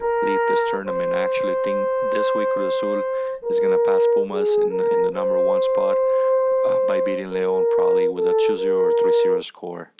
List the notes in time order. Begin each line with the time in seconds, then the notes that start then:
0.00 A#4
0.85 C5
3.42 A#4
4.30 G#4
4.70 A#4
5.13 C5
7.31 A#4
8.14 A4
8.56 A#4